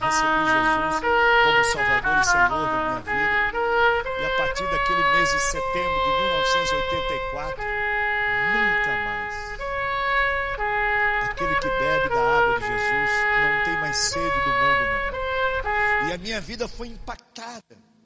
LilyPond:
\new Staff \with { instrumentName = "oboe" } { \time 4/4 \tempo 4 = 119 dis'2 ais'4. gis'8 | fis'8 f'8 dis'4 gis'4 ais'4 | c''4 cis''2 c''4~ | c''2. gis'4~ |
gis'2. cis''4~ | cis''4 gis'4. cis''8 c''4 | ais'4 gis'2. | cis''2 c''4 gis'4 | }